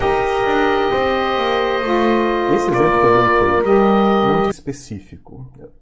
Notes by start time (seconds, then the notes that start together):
0.00 D#4 G4 A#4 D#5
0.45 D4
0.90 C4 C5
1.37 A#3
1.81 A3 F4
2.72 A#3 A#4 D5
3.62 G3 G4 D#5